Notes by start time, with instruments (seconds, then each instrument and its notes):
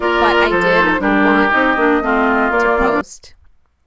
0.00 bassoon A#3, clarinet F4, oboe A#4, flute D5
0.49 bassoon F3, oboe A4, flute C5
0.79 clarinet D#4
0.98 bassoon G3, clarinet D4, oboe G4, flute A#4
1.50 bassoon C4, clarinet D#4, flute D#5
1.76 bassoon A#3, clarinet D4
2.01 bassoon A3, clarinet C4, oboe F4
2.50 bassoon A#3, clarinet A#3, flute D5
2.77 clarinet C4
2.91 clarinet D4